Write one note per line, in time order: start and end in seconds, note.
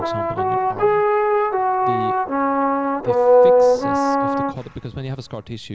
0.00 0.37 E4
0.37 0.75 F#4
0.79 1.52 G#4
1.52 2.28 F#4
2.28 3.03 C#4
3.05 3.78 B3
3.78 4.54 C#4